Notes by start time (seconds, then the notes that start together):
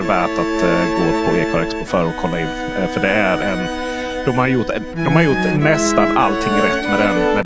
0.00 A3 E4 C#5 A5
1.86 B3 D#4 B4 F#5
4.94 E3 E4 G#5
5.27 F#3 D#4
5.58 G#3 E4 E5
6.18 A3 C#5 F#5
6.51 D4
6.70 C#4
6.81 B3 D4 B4
7.15 A4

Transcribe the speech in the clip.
värt att eh, gå på Ecar Expo för att kolla in. Eh, för det är en, de, har gjort, de har gjort nästan allting rätt med den, med